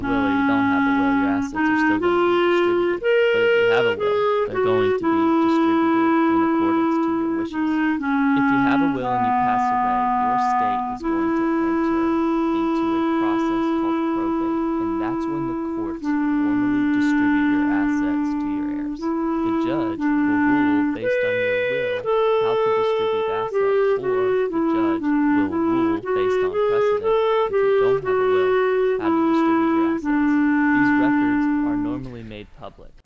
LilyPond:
\new Staff \with { instrumentName = "clarinet" } { \time 4/4 \tempo 4 = 60 cis'4. dis'8 f'4 ais'4 | gis'8 fis'8 e'2~ e'8 dis'8 | cis'4 b2 e'4~ | e'1 |
d'2. e'4 | d'4 b'4 a'4. g'8 | fis'8 e'8 d'8 e'8 fis'8 gis'8 a'8 g'8 | fis'4 e'4 d'2 | }